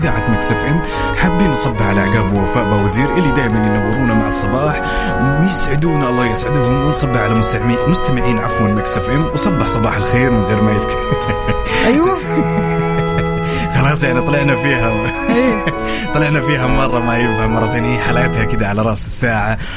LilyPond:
<<
  \new Staff \with { instrumentName = "oboe" } { \time 4/4 \tempo 4 = 103 gis'4. ais'8 b'4 cis''4 | b'4 ais'4 gis'2 | fis'2 cis''4 dis''4 | e''4 dis''4 cis''4 dis''4 |
e''4 dis''2.~ | dis''4 e''2. | gis''2. fis''4 | e''8 fis''8 gis''4 fis''8 e''4. | }
  \new Staff \with { instrumentName = "saxophone" } { \time 4/4 dis'2 gis'4 ais'4 | gis'4. fis'4 f'16 dis'16 f'4 | cis'2 ais'4 b'4 | cis''4 b'4 ais'8 cis''4 b'8~ |
b'8 ais'8 b'2.~ | b'2. gis'4 | b'2 cis''4. b'8~ | b'8 cis''8 b'8 a'4 gis'4. | }
  \new Staff \with { instrumentName = "saxophone" } { \time 4/4 b4. cis'8 dis'4 e'4 | dis'4 cis'4 dis'4 cis'8 b8 | ais2 fis'2~ | fis'1 |
e'4 fis'2 gis'4 | a'8 fis'8 gis'2. | e'2.~ e'8 dis'8 | e'2 dis'4 b4 | }
  \new Staff \with { instrumentName = "double bass" } { \time 4/4 gis2. g4 | gis4 ais4 b4 cis'4 | fis2. b4 | ais4 b4 fis8 ais8 b4 |
cis'4 b4 a4 gis4 | b4 e2.~ | e4 e'8 dis'8 cis'8 b8 a8 b8 | gis8 a8 b4 b,4 e4 | }
>>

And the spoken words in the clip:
إذاعة Mix FM. حابين نصبح على عقاب ووفاء بوزير اللي دائما ينورونا مع الصباح ويسعدونا الله يسعدهم. ونصبح على مستمعين مستمعين عفوا Mix FM. وصبح صباح الخير من غير ما يتكلم أيوه. خلاص يعني طلعنا فيها. إيه طلعنا فيها مرة ما ينفع مرتين هي حالاتها كده على رأس الساعة.